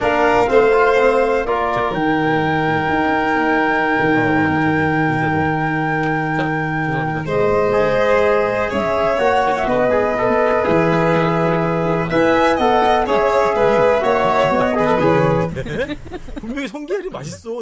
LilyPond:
<<
  \new Staff \with { instrumentName = "flute" } { \time 4/4 \tempo 4 = 124 f''2. d''4 | g''1~ | g''1~ | g''2. dis''4~ |
dis''2 e''4 fis''8. e''16 | dis''2 e''2~ | e''4 gis''4 fis''4 e''4~ | e''2 dis''4 cis''4 | }
  \new Staff \with { instrumentName = "violin" } { \time 4/4 ais'4 c''2 ais'4~ | ais'1~ | ais'1~ | ais'2. c''4~ |
c''2 cis''2 | b'1~ | b'4 e''4 dis''4 cis''4 | b'4 cis''4. b'4. | }
  \new Staff \with { instrumentName = "trombone" } { \time 4/4 d'4 c'8 f'8 c'4 f'4 | dis'1~ | dis'1~ | dis'1 |
gis'2. fis'4~ | fis'8 gis'8 a'4 gis'2~ | gis'4 b'4 a'4 gis'4~ | gis'4 fis'4. gis'16 a'16 gis'4 | }
  \new Staff \with { instrumentName = "tuba" } { \time 4/4 ais4 a2 ais4 | dis2 dis'2~ | dis'16 dis2.~ dis8.~ | dis2. gis4~ |
gis2 cis'4 ais4 | b2 e2~ | e4 e'4 b4 cis'4 | gis4 ais4 b4 e4 | }
>>